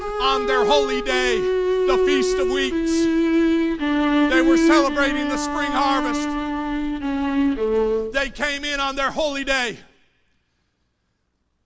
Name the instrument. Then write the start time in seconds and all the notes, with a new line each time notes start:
viola
0.00 G#4
1.08 F#4
2.71 E4
3.79 D4
4.32 E4
4.86 D4
7.00 C#4
7.56 A3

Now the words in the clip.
on their holy day, the Feast of Weeks, they were celebrating the spring harvest. They came in on their holy day.